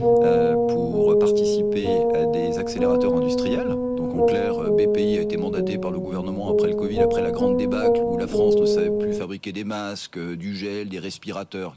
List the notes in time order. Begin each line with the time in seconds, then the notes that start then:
0.00 A#3
0.91 G#3
1.84 A#3
2.77 B3
4.17 A#3
4.62 G#3
5.53 F#3
6.45 G#3
6.96 A#3
7.38 B3
7.81 A#3
8.31 G#3